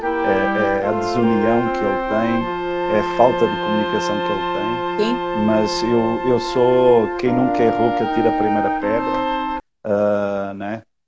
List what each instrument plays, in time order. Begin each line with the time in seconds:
0.00 bassoon A#3, clarinet E4, oboe G4, flute G5
0.42 bassoon G3
0.81 bassoon A3, clarinet F4, oboe C5, flute F5
1.21 bassoon A#3, flute G5
1.63 bassoon C4
2.06 clarinet E4
2.39 bassoon F3, clarinet F4, flute A5
6.43 bassoon F4
7.23 bassoon D4, oboe A#4, flute F5
8.01 bassoon D#4, clarinet D#4, flute G5
8.79 bassoon C4, oboe C5, flute A5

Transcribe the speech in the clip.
é, é a desunião que ele tem é a falta de comunicação que ele tem. Sim. Mas eu, eu sou quem nunca errou que atira a primeira pedra. Uh, né?